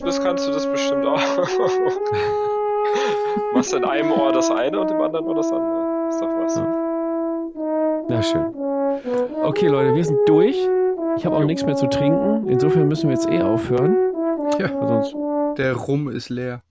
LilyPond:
\new Staff \with { instrumentName = "horn" } { \time 4/4 \tempo 4 = 123 cis'2. fis'4 | gis'2.~ gis'8 fis'8 | e'4. dis'4 e'4.~ | e'2.~ e'8 dis'8~ |
dis'8 e'4 cis'4 b8 dis'8 gis'8 | a'8 gis'4 fis'4 e'8 dis'8 cis'8~ | cis'4. fis'4 e'4. | fis'4 e'8 d'8 cis'4 d'4 | }